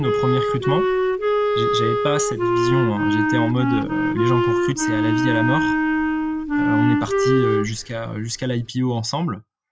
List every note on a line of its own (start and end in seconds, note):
0.00 0.59 G#4
0.59 1.18 F#4
1.18 2.36 G#4
2.36 2.92 F4
2.92 3.51 D#4
3.54 3.83 C#4
3.85 4.14 D#4
4.14 4.73 F4
4.75 6.46 D#4
6.46 7.05 D4
7.07 7.66 G4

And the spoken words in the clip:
nos premiers recrutements, j'avais pas cette vision. Hein. J'étais en mode euh, les gens qu'on recrute, c'est à la vie à la mort. Euh, on est parti euh, jusqu'à jusqu'à l'IPO ensemble.